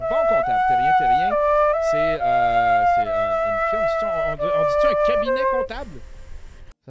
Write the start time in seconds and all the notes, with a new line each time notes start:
0.00 E5
0.43 F#5
1.30 D5
1.73 E5
2.19 F5
3.04 E5
4.38 D5
5.25 C5